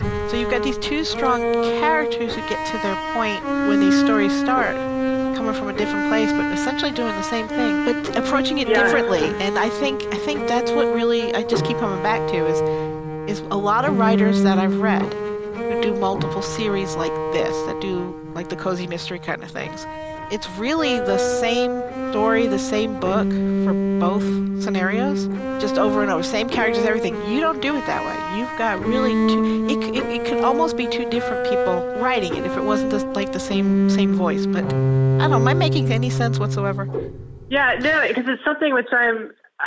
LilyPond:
\new Staff \with { instrumentName = "double bass" } { \time 4/4 \tempo 4 = 52 gis4 ais4 dis'4 cis'4 | c'4 d'4 dis'8 d'8 c'8 ais8 | gis4 ais4 dis2 | g4 gis8 ais8 dis2~ |
dis4 dis'4 b4 c'4 | g2 c'4 ais8 gis8 | dis'4 a4 ais4 b4 | c'4 g4 c2 | }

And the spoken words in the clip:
So you've got these two strong characters who get to their point when these stories start, coming from a different place, but essentially doing the same thing, but approaching it Yeah. differently. And I think I think that's what really I just keep coming back to is is a lot of writers that I've read who do multiple series like this, that do like the cozy mystery kind of things. It's really the same story, the same book for both scenarios, just over and over, same characters, everything. You don't do it that way. You've got really two. It it, it could almost be two different people writing it if it wasn't just like the same same voice. But I don't know. Am I making any sense whatsoever? Yeah, no, because it's something which I'm